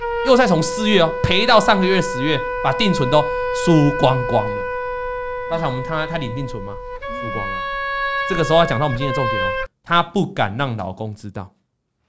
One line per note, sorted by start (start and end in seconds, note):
0.00 0.32 A#4
0.32 6.98 B4
7.01 8.99 C#5
8.99 9.66 C5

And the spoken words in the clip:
又再从四月哦赔到上个月十月，把定存都输光光了。刚才我们他他领定存吗？输光了。这个时候要讲到我们今天的重点哦，他不敢让老公知道。